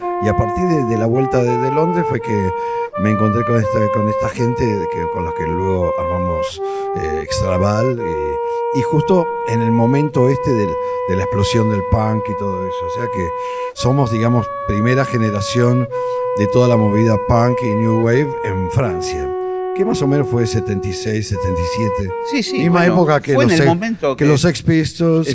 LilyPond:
\new Staff \with { instrumentName = "saxophone" } { \time 4/4 \tempo 4 = 83 f'4. g'8 a'4 ais'4 | d''4 c''4 ais'2 | c''4 g'4 c''4 ais'4~ | ais'2 b'2~ |
b'2. cis''4~ | cis''2 b'2~ | b'4 ais'4 fis'2~ | fis'4. b'4 ais'8 fis'4 | }